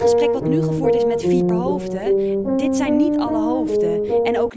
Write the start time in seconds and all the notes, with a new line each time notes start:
0.00 A#3
0.41 D#3
0.83 A#3
1.22 F3
1.66 F#3
2.04 G3
2.44 C4
2.85 D4
3.27 D#4
3.66 G#3
4.09 A#3